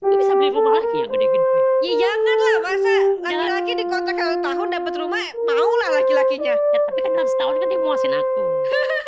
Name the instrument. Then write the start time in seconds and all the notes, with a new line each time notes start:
horn
0.02 G4
0.54 A4
0.80 A#4
1.09 C5
1.88 A#4
2.11 A4
2.67 G4
3.17 F4
5.33 A#4
5.84 C5
6.38 D5
6.91 C5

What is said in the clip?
Gue bisa beli rumah lagi yang gede-gede. Ya jangan lah, masa laki-laki dikontrak satu tahun dapat rumah, mau lah laki-lakinya. Ya tapi kan dalam setahun kan dia muasin aku.